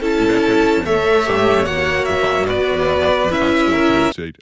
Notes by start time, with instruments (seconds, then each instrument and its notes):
0.00 cello C#4, viola E4, violin A4 A5
0.85 cello A3, viola A4, violin C#5 E5
1.26 viola G4
1.64 cello A#3, viola F#4, violin F#5
2.04 violin E5
2.46 cello B3, violin B4 D5
3.30 cello C#4, viola E4, violin E5
3.72 violin A#4